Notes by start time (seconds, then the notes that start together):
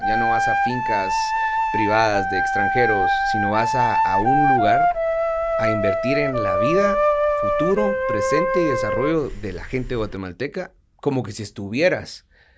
0.00 G5
0.68 A5
2.11 G5
3.52 A5
4.24 G5
4.58 F5
4.93 E5
6.32 D5
7.75 C5